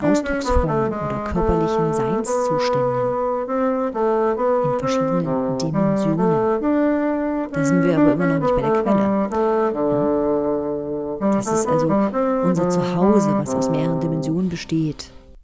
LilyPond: \new Staff \with { instrumentName = "bassoon" } { \time 4/4 \tempo 4 = 134 d'8 cis'8 b8 a8 gis4 a4~ | a4 b2~ b8. c'16~ | c'8. a4 b4 c'4 c16~ | c8. g4 a4 d'4~ d'16~ |
d'8. cis'4 d'8 cis'8 b8 a8 g16~ | g8. a4 d2~ d16~ | d4 g8 a8 b8 g8 c'4 | f4 g4 c2 | }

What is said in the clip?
Ausdrucksformen oder körperlichen Seinszuständen, in verschiedenen Dimensionen. Da sind wir aber immer noch nicht bei der Quelle. Ja? Das ist also unser Zuhause, was aus mehreren Dimensionen besteht.